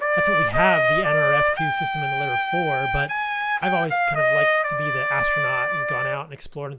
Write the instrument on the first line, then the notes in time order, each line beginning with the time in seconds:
trumpet
0.00 D5
0.52 D#5
1.03 D5
1.55 G5
3.08 G#5
3.61 G5
3.90 F5
4.15 D#5
4.63 D5